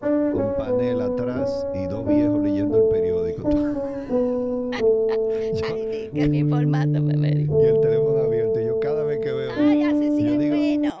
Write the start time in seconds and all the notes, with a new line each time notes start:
0.02 D4
0.37 C#4
0.66 B3
1.36 C#4
2.05 D4
2.69 A3
3.43 D4
3.73 C#4
4.09 B3
4.78 A3
6.12 D3
7.50 A3
9.56 D4